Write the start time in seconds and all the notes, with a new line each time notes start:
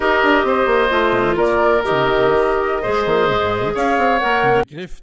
0.00 D#4 G4 A#4 D#5
0.22 D4
0.43 C4 C5
0.66 A#3
0.89 A3 F4
1.36 A#3 A#4 D5
1.83 D#3 G4 D#5
2.82 G#3 G#4 C5
3.06 A#3
3.28 G#3
3.74 C#4 C#5 F5
3.97 C4
4.19 A#3 A#4 F#5